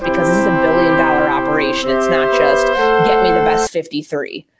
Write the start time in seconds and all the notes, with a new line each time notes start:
0.00 C3 E4 G4 C5
1.80 C4 G4 C5 E5
2.29 B3
2.74 A3 A4 F#5